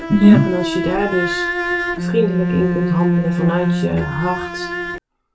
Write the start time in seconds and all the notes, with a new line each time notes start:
0.00 E4
0.99 F4
1.97 F3
3.99 F4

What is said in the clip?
Ja. En als je daar dus vriendelijk in kunt handelen vanuit je hart,